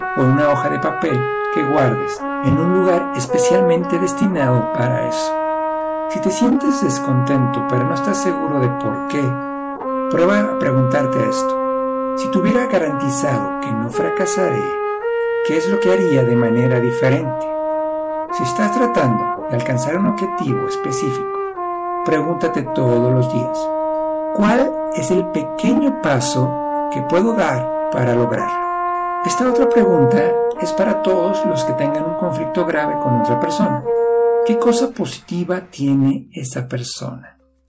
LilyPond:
\new Staff \with { instrumentName = "trombone" } { \time 4/4 \tempo 4 = 55 fis'4 gis'4 cis'4 b8 cis'8 | dis'2 cis'2~ | cis'4 c'2~ c'8. cis'16~ | cis'8. gis'4 ais'2 dis'16~ |
dis'8. f'4 dis'8 f'8 g'4 f'16~ | f'8. dis'2.~ dis'16 | d'4 dis'4 f'4 ais4 | dis'2 d'4 ais4 | }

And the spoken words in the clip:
o una hoja de papel que guardes en un lugar especialmente destinado para eso. Si te sientes descontento pero no estás seguro de por qué, prueba a preguntarte esto. Si tuviera garantizado que no fracasaré, ¿qué es lo que haría de manera diferente? Si estás tratando de alcanzar un objetivo específico, pregúntate todos los días, ¿cuál es el pequeño paso que puedo dar para lograrlo? Esta otra pregunta es para todos los que tengan un conflicto grave con otra persona. ¿Qué cosa positiva tiene esa persona?